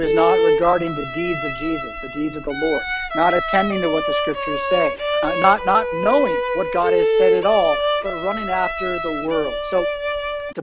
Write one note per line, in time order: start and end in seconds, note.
0.04 0.62 A4
0.62 2.47 E5
2.49 3.09 F#5
3.09 3.71 E5
3.71 4.33 D5
4.34 4.95 C#5
4.98 5.24 D5
5.24 5.55 C#5
5.57 6.81 B4
6.82 7.42 A4
7.42 8.04 D5
8.04 9.28 E5
9.30 10.53 D5